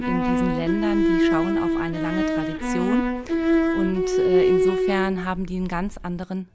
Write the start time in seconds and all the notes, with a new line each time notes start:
0.00 B3
0.66 E4
1.92 D#4
2.60 B3
3.28 E4
3.93 F#4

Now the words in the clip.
in diesen Ländern, die schauen auf eine lange Tradition und äh, insofern haben die einen ganz anderen